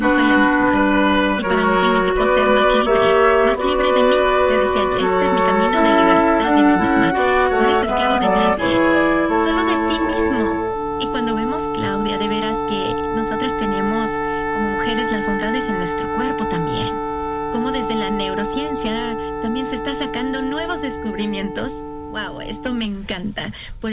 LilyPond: <<
  \new Staff \with { instrumentName = "flute" } { \time 4/4 \tempo 4 = 84 b'2 cis''4 d''4 | e''4 d''2 cis''4 | e''4 fis''2 e''8 d''8 | cis''8 d''8 cis''2 fis''4~ |
fis''1~ | fis''1~ | fis''1~ | fis''1 | }
  \new Staff \with { instrumentName = "oboe" } { \time 4/4 fis'4 b'4 ais'4 b'4 | cis''4 b'2 a'4~ | a'2 d''8 cis''8 b'8 a'8 | gis'4 a'2.~ |
a'1~ | a'1~ | a'1~ | a'1 | }
  \new Staff \with { instrumentName = "clarinet" } { \time 4/4 d'2 fis'2 | g'4 fis'2. | e'4 d'8 e'8 fis'4 b4 | e'2. d'4~ |
d'1~ | d'1~ | d'1~ | d'1 | }
  \new Staff \with { instrumentName = "bassoon" } { \time 4/4 b4 g4 fis4 b4 | ais4 b2 fis4 | cis'4 d'8 cis'8 b8 a8 gis8 fis8 | e4 a4 a,4 d4~ |
d1~ | d1~ | d1~ | d1 | }
>>